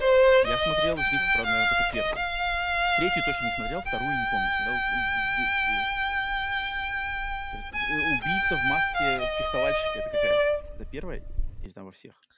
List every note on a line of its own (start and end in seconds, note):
0.00 0.44 C5
0.44 0.93 D#5
0.96 1.43 G5
1.43 1.92 F5
1.93 2.15 D#5
2.15 3.84 F5
3.84 7.71 G5
7.72 8.21 G#5
8.21 8.94 G5
8.94 9.18 F5
9.18 10.13 D#5
10.13 10.61 D5